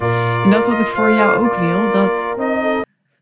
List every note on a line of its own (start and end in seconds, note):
0.00 0.47 A#2
0.00 2.37 F4
0.00 0.95 A#4
0.00 0.69 D5
0.49 0.97 A#3
0.69 0.93 D#5
0.94 1.42 A3
0.94 1.42 C5
0.94 1.42 F5
1.42 2.36 A#3
1.42 2.62 A#4
1.42 2.38 D5
2.36 2.83 C4
2.36 2.84 D#4
2.36 2.84 D#5
2.62 2.84 A4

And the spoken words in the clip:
En dat is wat ik voor jou ook wil: dat,